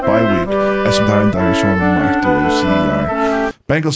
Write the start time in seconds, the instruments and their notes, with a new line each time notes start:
0.00 bassoon C4, clarinet E4, oboe C5, flute E5
0.24 clarinet F4
0.44 bassoon G3, clarinet G4, oboe B4, flute D5
1.31 bassoon C#4, clarinet E4, oboe A4, flute E5
1.77 clarinet D4, bassoon D4, flute F#5
1.97 bassoon C#4
2.22 bassoon B3, oboe B4
2.41 bassoon A3
2.62 bassoon G3, flute E5
3.07 bassoon A3, clarinet C#4, oboe A4
3.31 oboe G4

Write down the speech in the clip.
bye week. Eftersom det här inte i Sean nummer 8 i AFC är. Bengals